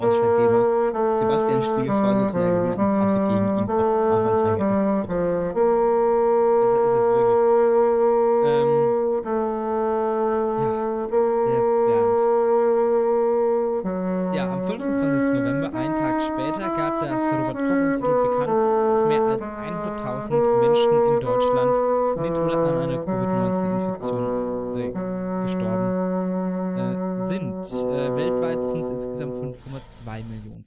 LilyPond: \new Staff \with { instrumentName = "bassoon" } { \time 4/4 \tempo 4 = 65 ais4 a4 g8 f8 g4 | a4 g8 f8 ais2~ | ais2 a2 | ais2. fis4 |
cis'4 dis'4 e'8 dis'8 cis'8 b8 | a4 gis4 ais4 b4 | e4 fis4 b,4 fis4~ | fis2 b,2 | }